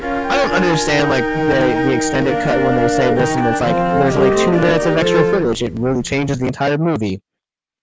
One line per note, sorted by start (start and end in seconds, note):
0.00 0.45 C#4
0.00 0.91 F4
0.00 3.87 A#4
0.00 0.22 F5
0.22 0.44 G5
0.44 0.90 D4
0.44 0.88 G#5
0.88 1.34 D#4
0.88 2.26 D#4
0.88 2.24 G5
1.34 2.25 D#3
2.26 3.17 A#3
2.26 3.16 D4
2.26 3.15 F5
3.15 3.63 D#3
3.15 3.39 D#4
3.15 3.61 G5
3.40 3.62 D4
3.62 4.10 F3
3.62 4.08 C4
3.62 4.08 F5
3.88 4.06 A4
4.06 4.29 G3
4.06 4.33 A#3
4.06 4.51 G4
4.06 4.54 D#5
4.29 4.52 A3
4.29 4.54 C4
4.52 4.98 A#3
4.52 4.76 D4
4.52 4.75 F4
4.52 4.99 D5
4.76 4.98 D#4
4.76 5.00 G4
4.98 5.43 F3
4.98 5.44 F4
4.98 5.46 A4
4.98 5.45 C5